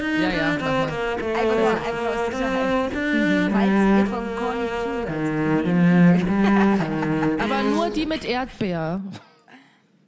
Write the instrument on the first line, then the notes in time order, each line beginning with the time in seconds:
cello
0.00 D#4
0.33 D4
0.60 C4
0.88 A#3
1.20 A3
1.76 A#3
2.32 C4
2.94 D4
3.50 G3
4.06 A#3
5.07 D#3
5.64 F3
6.28 G3
6.80 D#3
7.40 G#3